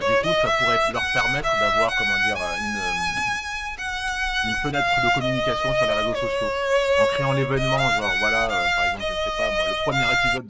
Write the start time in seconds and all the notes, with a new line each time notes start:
0.00 C#5
0.23 D#5
0.45 E5
0.94 F#5
1.43 E5
1.88 F#5
2.35 G#5
3.78 F#5
4.73 F5
5.20 D#5
6.14 C#5
7.56 D#5
7.78 F5
8.01 F#5
8.49 F5
8.99 D#5
9.91 F5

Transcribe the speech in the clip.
euh, du coup, ça pourrait leur permettre d'avoir, comment dire, une, une fenêtre de communication sur les réseaux sociaux. En créant l'événement, genre, voilà, par exemple, je ne sais pas, moi, le premier épisode